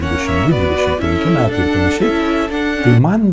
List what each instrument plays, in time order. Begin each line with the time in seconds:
0.00 cello A#3, viola C#4, violin C#5 F#5
0.27 violin E5
0.47 cello B3, viola F#4, violin B4 D5
0.98 cello C#4, viola E4, violin A4 E5
1.48 cello D4, viola D4, violin F#5
1.99 cello C#4, viola E4, violin E5
2.49 cello D4, viola D4, violin F#5
2.76 viola C#4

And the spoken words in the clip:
22, 25 metai ir panašiai. Tai man